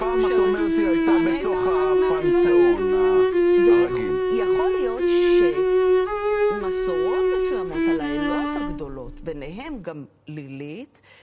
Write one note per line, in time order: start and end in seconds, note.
0.00 0.55 F#4
0.57 1.40 E4
1.40 2.21 F#4
2.21 2.76 F4
2.77 3.32 F#4
3.32 3.87 F4
3.87 4.97 F#4
4.98 5.52 F4
5.52 6.06 F#4
6.06 6.60 G#4
6.60 7.70 F#4
7.74 7.99 E4
7.99 8.81 D4